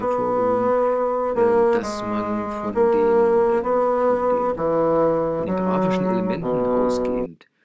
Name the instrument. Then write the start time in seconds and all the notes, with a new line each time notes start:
bassoon
0.00 B3
1.35 A#3
1.81 G#3
2.74 A#3
3.62 B3
4.56 E3
5.46 F#3
6.40 B2